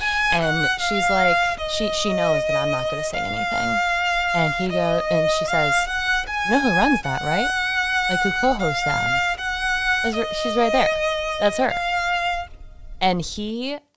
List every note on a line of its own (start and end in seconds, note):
0.00 0.39 G#5
0.41 0.79 F#5
0.79 1.57 F5
1.58 3.12 D#5
3.12 4.68 F5
4.69 5.47 D#5
5.47 5.86 F5
5.86 6.25 F#5
6.27 7.03 G#5
7.03 8.59 F#5
8.59 9.37 F5
9.38 10.12 F#5
10.12 11.68 D#5
11.69 12.47 F5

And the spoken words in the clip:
And she's like she she knows that I'm not going to say anything. And he go and she says, "You know who runs that, right? Like who co-hosts that? Mm-hmm. That's r- she's right there. That's her." And he